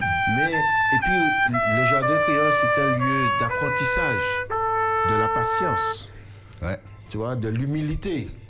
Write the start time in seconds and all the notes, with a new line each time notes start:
0.00 G5
0.51 A5
1.01 G5
1.52 E5
2.01 D5
2.99 C#5
3.49 B4
4.50 A4